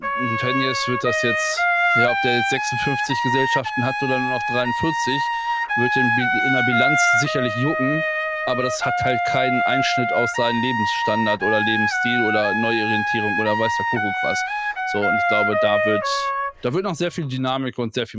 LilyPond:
\new Staff \with { instrumentName = "trumpet" } { \time 4/4 \tempo 4 = 116 cis''2 dis''4 f''4 | g''4 gis''4 ais''4 gis''4~ | gis''4 ais''2 gis''4 | fis''4 f''4 dis''2~ |
dis''4 f''2. | ais''2 gis''4 fis''4 | gis''2 ais''4 fis''4 | gis''8 fis''8 f''4 dis''4 cis''4 | }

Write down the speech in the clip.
Tönnies wird das jetzt ja, ob der jetzt 56 Gesellschaften hat oder nur noch 43, wird in, in der Bilanz sicherlich jucken, aber das hat halt keinen Einschnitt aus seinem Lebensstandard oder Lebensstil oder Neuorientierung oder weiß der Kuckuck was. So, und ich glaube, da wird, da wird noch sehr viel Dynamik und sehr viel